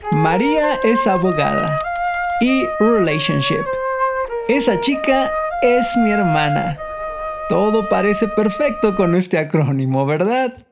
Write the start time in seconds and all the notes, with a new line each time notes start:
0.02 G#4
0.29 A#4
0.62 C5
1.23 D#5
1.83 F5
2.45 D#5
3.07 C#5
3.65 C5
4.28 A#4
4.90 D#5
5.50 F5
6.76 D#5